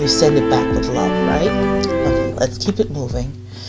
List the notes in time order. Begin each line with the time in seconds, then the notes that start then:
0.00 A2 C4 E4 A4
0.92 F#3 D4 A4 D5
1.18 C4
1.40 G3 B3 G4
1.86 C3 E4 C5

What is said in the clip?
you send it back with love, right? Okay, let's keep it moving.